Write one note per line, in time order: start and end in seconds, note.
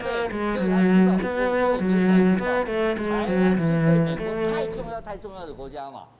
0.00 0.30 A#3
0.31 0.59 G#3
0.59 1.18 F#3
1.22 1.79 B3
1.79 2.38 F#3
2.39 2.66 B3
2.66 2.96 A3
2.97 3.27 G#3
3.27 3.57 F#3
3.57 4.17 E3
4.18 4.78 A3